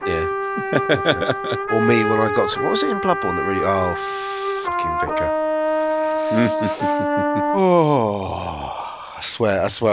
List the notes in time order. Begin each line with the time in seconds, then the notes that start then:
0.01 G4
1.67 G#4
2.55 G4
4.64 F4
5.08 D#4
6.78 D4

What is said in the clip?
Yeah. Or me when I got to what was it in Bloodborne that really? Oh, fucking Vicar. Oh, I swear, I swear.